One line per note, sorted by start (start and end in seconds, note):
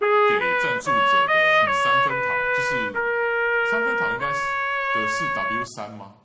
0.01 0.39 G#4
0.39 0.81 B4
0.85 1.27 C#5
1.27 1.66 D#5
1.66 2.08 C#5
2.09 2.93 B4
2.94 4.19 A#4
4.19 5.66 C#5